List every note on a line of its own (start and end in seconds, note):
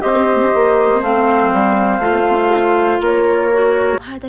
0.00 0.53 C4
0.00 1.00 G4
0.00 3.01 C5
0.00 1.01 D#5
0.54 1.01 A#3
1.01 1.51 A3
1.01 2.01 C4
1.01 3.02 F5
1.52 1.99 G3
1.99 2.99 A3
1.99 3.51 F4
3.00 3.98 A#3
3.00 3.98 A#4
3.00 3.98 C#5
3.52 3.98 F#4